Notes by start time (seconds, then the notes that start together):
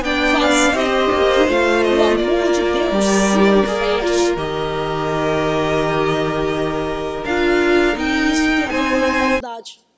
0.00 B3 D4 D5 G5
0.41 F5
0.72 C4 G4 C5 D#5
1.11 A#3
1.48 A3 F4 F5
1.83 D#5
2.16 A#3 A#4 D5
2.90 G3 G4
3.66 A#3 G#4
4.02 F4
4.36 D#3 G4 D#5
7.24 D4 F4 F5
7.94 D#4 G5
8.69 C4 C5 G#5